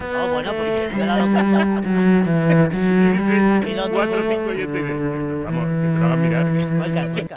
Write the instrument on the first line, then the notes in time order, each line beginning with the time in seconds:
cello
0.00 B3
0.44 A3
0.92 G3
1.84 F#3
2.25 E3
2.72 F#3
3.16 G3
3.64 A3
4.56 D3
5.46 E3